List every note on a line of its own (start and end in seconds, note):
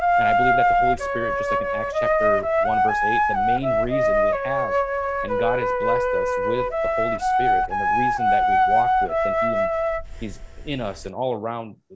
0.00 0.96 F5
0.98 1.92 C#5
1.92 2.40 D#5
2.42 2.64 E5
2.64 2.88 F#5
2.88 3.34 G#5
3.34 3.58 F#5
3.62 3.86 E5
3.88 4.32 D#5
4.32 5.27 C#5
5.27 6.70 B4
6.70 7.18 E5
7.18 7.66 F#5
7.70 8.17 G#5
8.17 9.08 F#5
9.08 10.04 E5